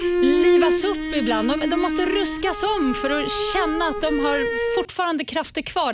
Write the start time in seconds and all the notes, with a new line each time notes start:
0.00 F4
0.79 D#4
2.43 G#4
4.05 A#4